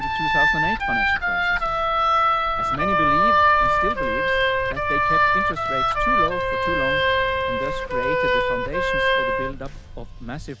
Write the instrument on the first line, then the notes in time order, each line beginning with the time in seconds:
oboe
0.00 A5
0.80 G5
1.21 F5
1.60 E5
2.78 D5
3.95 C5
4.75 D5
5.55 E5
5.94 D5
6.29 C5
7.89 B4
8.72 C5